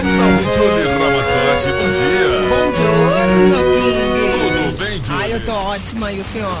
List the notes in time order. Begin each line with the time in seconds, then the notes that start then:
0.00 F#3 C#4 A#4 F#5
0.22 F5
0.43 G#3 G#4 C5 D#5
0.81 C#4 C#5 F5
1.23 B3
1.62 A#3 F#4 F#5
2.31 D#5
2.41 B3 B4
2.72 E3 G#4 C#5
3.13 F#3 F#4 A#4
3.52 B2 B4 D#5
3.92 B3 F#4
4.34 D#4 F#5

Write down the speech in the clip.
Salve, Julie Ramazotti. Bom dia. Bom giorno, King. Tudo bem, Julie? Ai, eu tô ótima, e o senhor?